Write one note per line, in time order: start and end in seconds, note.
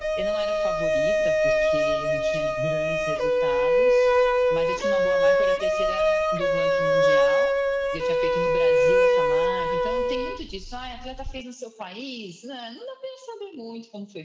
0.00 3.19 D#5
3.19 4.79 B4
4.80 5.59 C#5
5.59 6.39 D#5
6.39 7.99 C#5
7.99 10.39 B4